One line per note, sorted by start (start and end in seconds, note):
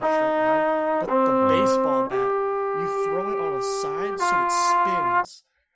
0.01 1.07 D#4
1.09 2.10 C4
2.10 4.19 G4
4.19 5.24 F4